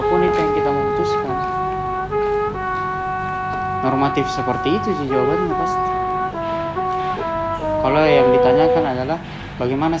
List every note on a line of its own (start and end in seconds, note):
0.00 1.27 G#4
1.27 2.10 F#4
2.10 2.52 G#4
2.53 5.06 F#4
5.09 5.49 G#4
5.49 6.32 F#4
6.32 6.75 E4
6.75 7.17 F#4
7.19 7.60 E4
7.60 8.02 D#4
8.03 8.88 B3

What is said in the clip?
pun itu yang kita memutuskan normatif seperti itu sih jawabannya pasti kalau yang ditanyakan adalah bagaimana